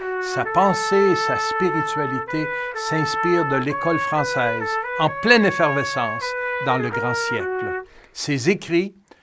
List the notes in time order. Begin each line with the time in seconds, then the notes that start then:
0.00 F#4
0.45 A4
2.27 B4
2.74 A4
3.69 C#5
4.16 B4
4.60 A4
4.83 B4
5.07 C#5
6.21 B4
6.67 A#4
6.78 G#4
6.92 A#4
7.39 F#4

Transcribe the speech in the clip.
Sa pensée et sa spiritualité s'inspirent de l'école française, en pleine effervescence dans le grand siècle. Ses écrits,